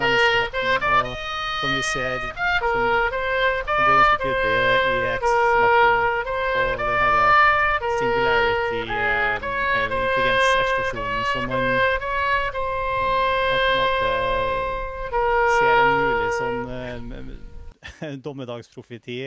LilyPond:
\new Staff \with { instrumentName = "oboe" } { \time 4/4 \tempo 4 = 115 ais'4 c''8 d''8 dis''2~ | dis''8 f''8 ais'4 c''4 d''4 | c''2 ais'2 | c''4 d''2 ais'4~ |
ais'4 gis'4 cis''4 c''4~ | c''4 cis''4 c''4 cis''4 | c''1~ | c''4 ais'2. | }